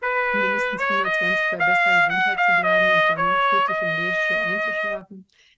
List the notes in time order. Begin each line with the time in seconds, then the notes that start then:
0.01 B4
0.78 C#5
1.04 D#5
1.59 F5
2.09 F#5
2.37 F5
2.63 D#5
3.17 C#5
3.67 D#5